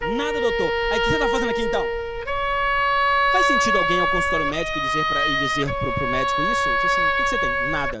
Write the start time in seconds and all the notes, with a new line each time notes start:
0.00 A#4
2.25 C#5
4.52 D#5
5.66 C#5